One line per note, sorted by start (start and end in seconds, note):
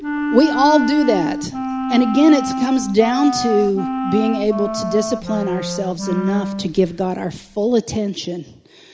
0.00 1.48 D4
1.50 2.96 C4
2.96 3.70 B3
3.73 4.46 C4
4.46 5.20 A3
5.20 5.94 F3
5.95 6.69 G3